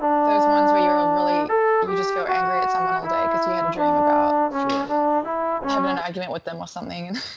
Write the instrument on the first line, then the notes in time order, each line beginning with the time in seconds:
trombone
0.00 D4
1.48 A4
1.87 G4
2.27 F#4
3.02 E4
3.76 D4
4.51 C#4
4.87 D4
5.24 E4
5.62 C#4